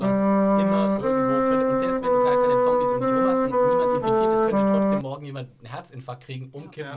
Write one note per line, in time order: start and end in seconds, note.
0.00 1.00 G3
1.00 2.00 C4
2.01 3.00 B3
3.00 3.50 C4
3.50 4.00 B3
4.00 4.50 A3
4.50 5.00 G3